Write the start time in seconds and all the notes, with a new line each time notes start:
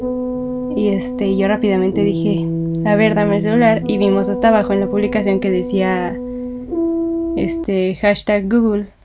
0.00 B3
1.92 E3
3.81 B3
6.71 E4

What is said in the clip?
Y este, yo rápidamente dije, a ver, dame el celular y vimos hasta abajo en la publicación que decía este hashtag Google